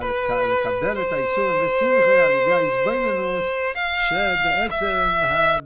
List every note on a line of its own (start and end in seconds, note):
0.00 0.94 B4
0.95 3.74 C5
3.74 4.68 F5
4.70 5.60 E5